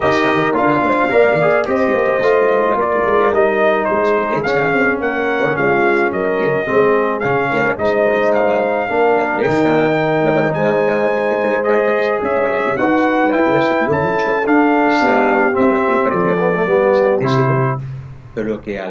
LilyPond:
<<
  \new Staff \with { instrumentName = "trumpet" } { \time 4/4 \tempo 4 = 108 dis''4 f''2 dis''4~ | dis''4 d''4 dis''4 c''4 | f''4 fis''4 f''4 dis''4~ | dis''4 f''4 dis''4 f''4~ |
f''4 g''2 gis''4~ | gis''4 dis''4 e''4 fis''4 | g''4 a''4 f''2 | e''4 d''2 c''4 | }
  \new Staff \with { instrumentName = "horn" } { \time 4/4 ais'4. c''8 d''4 c''4~ | c''4 ais'2 gis'4~ | gis'4 ais'4 f'4 ais'4 | gis'4. ais'8 c''2 |
ais'2. c''4~ | c''2 cis''4 b'4~ | b'4 a'2 g'4~ | g'4 a'4 g'2 | }
  \new Staff \with { instrumentName = "trombone" } { \time 4/4 g'4 f'4 ais'8 gis'8 g'4 | f'2 dis'2 | cis'1 | c'4 cis'4 dis'2 |
d'4 dis'2.~ | dis'4 gis'2 fis'4 | e'2 d'2 | c'4. b16 a16 b4 e'4 | }
  \new Staff \with { instrumentName = "tuba" } { \time 4/4 dis'4 d'4 ais4 c'8 ais8 | a4 ais8 gis8 g4 gis4 | cis'8 c'8 ais4 gis4 fis4 | gis4 cis4 gis2 |
ais4 dis2 gis4~ | gis2 cis'4 dis'4 | e'4 cis'4 d'4 b4 | c'4 f4 g4 c4 | }
>>